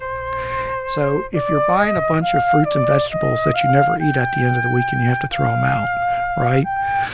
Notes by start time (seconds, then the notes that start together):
0.00 C5
1.33 D5
1.75 D#5
2.20 F5
2.64 D5
3.10 D#5
3.54 F5
3.99 G5
5.30 F5
6.63 G5